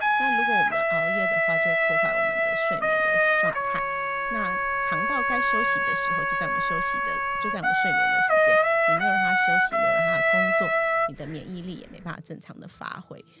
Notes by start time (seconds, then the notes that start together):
0.00 G#5
0.71 E5
2.80 D#5
3.54 C#5
7.62 F#5
8.29 D#5
8.63 E5
8.99 F#5
9.71 E5